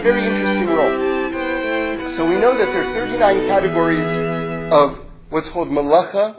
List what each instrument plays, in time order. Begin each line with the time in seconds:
0.00 cello G3, viola D4, violin B4 G5
0.66 cello C4, viola E4, violin G4 E5
0.99 violin A5
1.30 cello B3, violin C5 G5
1.61 cello A3
1.98 cello B3, violin B4 F#5
2.60 viola F#4
2.94 cello B2, viola D#4
3.28 violin A4
3.45 violin E5
3.56 cello E3, viola B3, violin G#4